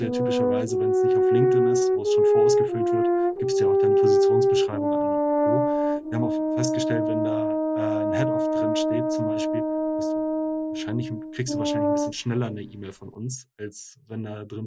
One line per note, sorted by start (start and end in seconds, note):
0.00 0.67 B3
0.68 2.01 F#4
2.01 2.68 G#4
2.68 3.35 F4
3.36 4.71 G4
4.71 6.03 D4
6.03 11.42 D#4
11.48 12.15 D4